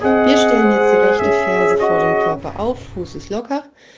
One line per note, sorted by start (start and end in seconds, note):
0.00 0.60 C4
0.00 1.76 G#4
0.00 0.60 D#5
0.00 1.18 F#5
0.60 1.18 G#3
0.60 1.20 C5
1.18 2.38 C#4
1.18 2.37 G#4
1.18 1.77 E5
1.78 2.38 F#4
1.78 2.37 D#5